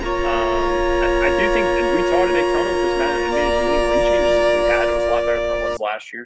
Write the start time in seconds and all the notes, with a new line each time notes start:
0.00 A#3 F4 C#5 A#5
3.31 D5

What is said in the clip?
Um, I, I, do think that we talked at Daytona with as many, as many lead changes as we had. It was a lot better than it was last year.